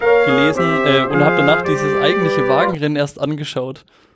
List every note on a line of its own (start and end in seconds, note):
0.00 0.53 A#3
0.00 0.27 A#4
0.00 0.55 C#5
0.00 0.54 F5
0.28 0.55 G#4
0.53 1.08 C4
0.53 1.10 G4
0.53 2.19 C5
0.53 1.11 E5
1.10 1.64 F3
1.10 1.65 G#4
1.10 1.64 F5
1.64 2.74 G3
1.64 2.59 G4
1.64 2.74 D5
2.19 2.74 B4
2.59 2.73 F4